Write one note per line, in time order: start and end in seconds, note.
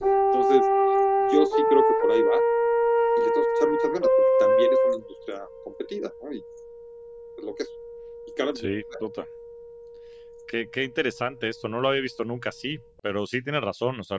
0.00 1.50 G4
1.50 2.00 A4
2.00 4.00 A#4
4.01 5.01 C5
5.01 13.00 A#4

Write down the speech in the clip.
Entonces, yo sí creo que por ahí va y le tengo que echar muchas ganas porque también es una industria competida, ¿no? Y es lo que es. Y cada sí, total. Qué, interesante esto, no lo había visto nunca así, pero sí tiene razón, o sea,